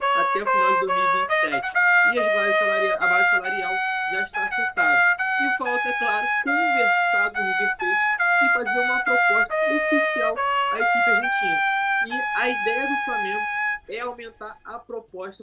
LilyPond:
\new Staff \with { instrumentName = "trumpet" } { \time 4/4 \tempo 4 = 139 cis''4 c''4 cis''4 dis''8 f''16 fis''16 | f''4 dis''2 f''4 | fis''2 gis''8 fis''8 f''4 | fis''4 gis''2 f''4~ |
f''4 fis''4 gis''4 f''4 | fis''4 f''4 dis''2 | cis''4 f''4 g''2 | gis''1 | }